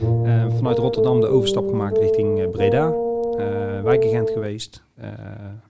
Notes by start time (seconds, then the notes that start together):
0.00 A#2
0.65 A#3
0.95 A3
1.27 G3
1.89 A3
2.58 A#3
3.83 A3